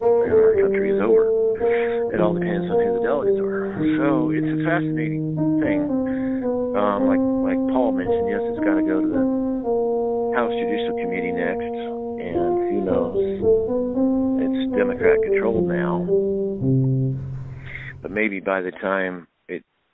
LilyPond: \new Staff \with { instrumentName = "tuba" } { \time 4/4 \tempo 4 = 112 ais8 a8 g4 a4 ais4 | f4 ais4 g4 dis4~ | dis2 dis'8 d'8 c'4 | b4 c'2 ais4 |
dis'4 c'4 ais2~ | ais2. f'4 | b8 g8 a8 b8 c'4. b8 | a8 g8 f4 g4 c4 | }